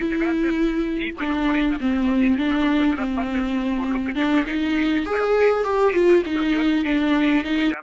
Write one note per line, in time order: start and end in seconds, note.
0.00 1.16 E4
1.19 1.79 D4
1.80 2.38 C4
2.38 2.96 D4
2.96 4.14 C4
4.14 4.44 D4
4.46 5.05 D#4
5.05 5.64 G#4
5.64 5.93 G4
5.93 6.23 F4
6.25 6.85 D#4
6.85 7.44 D4
7.44 7.73 D#4